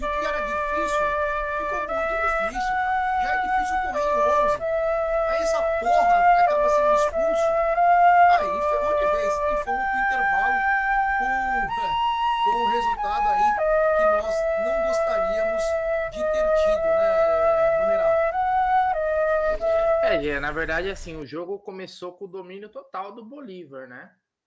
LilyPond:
\new Staff \with { instrumentName = "flute" } { \time 4/4 \tempo 4 = 95 d''2. e''4 | fis''2~ fis''16 d''4 e''8.~ | e''4~ e''16 f''4 d''4 e''8.~ | e''16 f''4 d''2 g''8.~ |
g''2~ g''8 ais''4.~ | ais''8 gis''4 dis''4 e''4.~ | e''4. dis''4 e''4.~ | e''4 fis''4 dis''4 e''4 | }